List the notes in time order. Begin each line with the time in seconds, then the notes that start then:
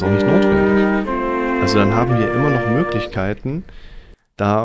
0.00 G3 D4 G4 A#4
0.55 D#4
1.04 A3 C4 F4 C5
2.08 A#3 D5